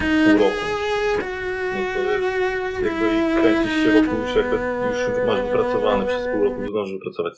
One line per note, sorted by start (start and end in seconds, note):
0.00 0.38 D#4
0.38 1.19 G#4
1.21 2.83 F#4
2.84 3.64 E4
3.64 4.05 D#4
4.05 6.68 B3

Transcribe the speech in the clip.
pół roku na przykład. No to jest jakby i kręcisz się wokół już jakby już masz wypracowany przez pół roku zdążysz wypracować